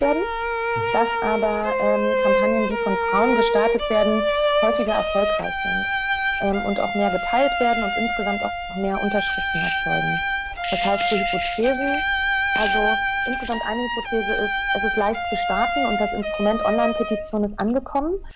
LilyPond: \new Staff \with { instrumentName = "violin" } { \time 4/4 \tempo 4 = 111 ais'2. c''4~ | c''4 ais'2 d''4~ | d''4 dis''4 g''2 | f''1~ |
f''8 g''2. f''8~ | f''4. g''2~ g''8~ | g''4 ais''4 g''2 | f''2 dis''2 | }